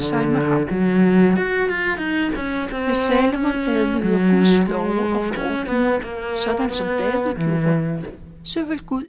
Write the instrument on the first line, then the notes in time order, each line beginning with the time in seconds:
cello
0.00 D3
0.70 F#3
1.36 F#4
1.69 F4
1.97 D#4
2.35 C#4
2.71 C4
3.34 C#4
4.02 F#3
4.66 G#3
5.36 C#4
5.66 B3
6.03 A#3
6.69 B3
7.36 E3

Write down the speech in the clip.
sig med ham. Hvis Salomon adlyder Guds love og forordninger, sådan som David gjorde, så vil Gud